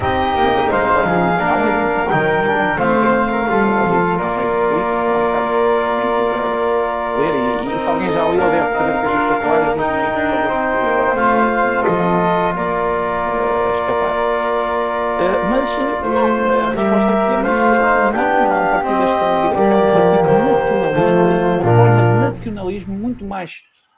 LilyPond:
<<
  \new Staff \with { instrumentName = "clarinet" } { \time 4/4 \tempo 4 = 86 dis''4 f''2 g''4 | f''2 d''2~ | d''2. dis''4 | f''2 g''2 |
f''4 dis''4 d''2~ | d''2. c''4 | e''4 f''4 g''8 f''8 dis''4 | d''4 c''2 ais'4 | }
  \new Staff \with { instrumentName = "flute" } { \time 4/4 g'4 c''8 gis'8 ais'2 | c''8. ais'16 a'4 ais'2~ | ais'2.~ ais'8 a'8 | ais'2. c''4~ |
c''4 a'4 ais'2~ | ais'2. c''4 | ais'4 c''4 g'2~ | g'2 f'2 | }
  \new Staff \with { instrumentName = "trombone" } { \time 4/4 dis'2 d'4 dis'8 d'8 | c'4 f'2.~ | f'2. dis'4 | d'8 dis'8 f'8 d'8 dis'2 |
f'1~ | f'1 | g'4 f'8 dis'8 d'4 c'4 | ais2 a4 d'4 | }
  \new Staff \with { instrumentName = "double bass" } { \time 4/4 c'8 ais8 gis8 f8 ais4 dis4 | a4 g8 f8 ais2~ | ais2. c'4 | ais8 c'8 d'8 ais8 dis'8 d'8 c'8 ais8 |
a4 f4 ais2~ | ais2. a4 | g4 a4 b4 c'4 | g8 f8 dis4 f4 ais,4 | }
>>